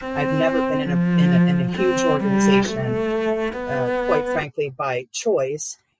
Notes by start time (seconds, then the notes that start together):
0.01 C4
0.85 F3
1.77 C4
2.20 G3
2.66 A3
3.53 B3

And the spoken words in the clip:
I've never been in a in a, in a huge organization, uh, quite frankly, by choice